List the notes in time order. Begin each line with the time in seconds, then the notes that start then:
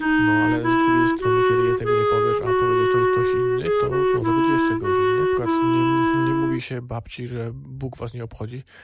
0.00 D#4
0.60 E4
1.18 F#4
1.82 G#4
2.42 F#4
3.62 G#4
3.89 F#4
4.20 E4
4.80 F#4
5.41 E4